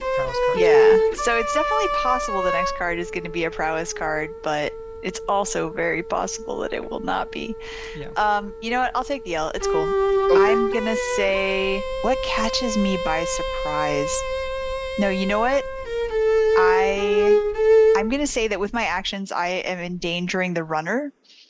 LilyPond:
\new Staff \with { instrumentName = "viola" } { \time 4/4 \tempo 4 = 106 c''8 b'8 a'4 d''2 | cis''4 a'2.~ | a'1~ | a'1~ |
a'4 g'2 b'4 | c''1~ | c''1 | ais'8 a'4. gis'4 a'4 | }